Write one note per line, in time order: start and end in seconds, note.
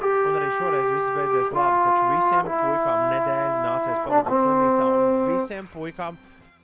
0.00 1.52 G4
1.54 2.45 F4
2.45 4.09 E4
4.09 4.24 D4
4.28 5.50 C4